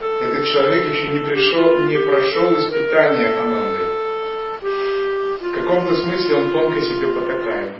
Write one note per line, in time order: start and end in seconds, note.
0.00 1.34 A4
1.34 1.53 G4
1.55 1.93 F4
1.93 2.31 G4
2.31 2.70 A4
2.71 3.05 A#4
3.05 4.59 A4
4.62 5.38 G4
5.40 7.67 F4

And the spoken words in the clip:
Этот человек еще не пришел, не прошел испытание Анандой. В каком-то смысле он тонко себе потакает.